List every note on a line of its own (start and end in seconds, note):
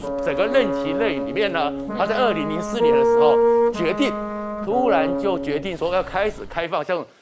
0.00 1.87 C#3
1.87 2.78 G#3
2.78 3.72 A#3
3.73 4.67 G#3
4.68 5.62 C#3